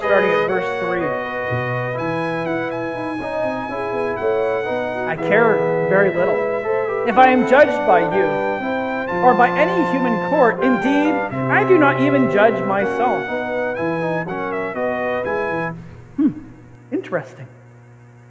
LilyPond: <<
  \new Staff \with { instrumentName = "trumpet" } { \time 4/4 \tempo 4 = 122 dis''4 fis''4 dis''2 | gis''4 fis''8 gis''2~ gis''8~ | gis''8 fis''2 e''4.~ | e''2~ e''8 fis''4.~ |
fis''8 g''2 a''4.~ | a''4. g''4 f''8 e''4~ | e''2 fis''2 | gis''4 fis''8 e''8 dis''4 gis''4 | }
  \new Staff \with { instrumentName = "horn" } { \time 4/4 b'4 cis''4. b'4.~ | b'2~ b'8 dis''4 gis'8~ | gis'8 cis''4 b'8 fis'8 gis'4.~ | gis'8 b'4 c''8 b'8 a'4 d''8 |
c''8 b'4 c''2~ c''8~ | c''2 b'4 g'4~ | g'2 fis'4 b'4~ | b'4 ais'4 b'2 | }
  \new Staff \with { instrumentName = "trombone" } { \time 4/4 gis'4 fis'2. | e'2~ e'8 dis'4 e'8~ | e'4. dis'4 b4.~ | b8 e'4 a'8 g'8 fis'8 e'8 d'8~ |
d'4. e'4 f'4.~ | f'4 e'8 f'8 d'4 c'4~ | c'2 cis'4 dis'4 | e'8 dis'8 cis'4 fis'4 e'4 | }
  \new Staff \with { instrumentName = "tuba" } { \time 4/4 gis4 ais4 b4 b,4 | e4 e'4 dis'8 cis'8 c'8 cis'8 | b8 a4 b4 e4.~ | e8 gis4 a4 d'8 c'8 b8 |
a8 g4 c'4 f4.~ | f4. g4. c4~ | c4 b4 ais4 b4 | e4 fis4 b4 gis8 e8 | }
>>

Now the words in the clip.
starting at verse 3. I care very little if I am judged by you or by any human court. Indeed, I do not even judge myself. Hmm. Interesting.